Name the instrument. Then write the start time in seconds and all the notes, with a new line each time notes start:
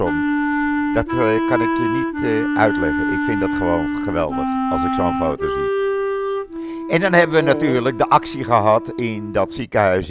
clarinet
0.03 D4
1.06 E4
2.12 D4
4.28 C4
5.38 G4
6.45 E4